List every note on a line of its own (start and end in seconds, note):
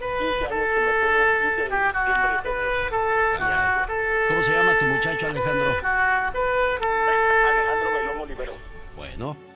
0.00 0.48 B4
0.49 1.70 A4
1.70 1.93 G4
1.93 2.41 F#4
2.44 2.91 B4
2.91 3.39 A4
3.39 3.87 F#4
3.88 5.33 A4
5.35 5.82 B4
5.82 6.30 F#4
6.34 6.80 B4
6.80 8.25 A4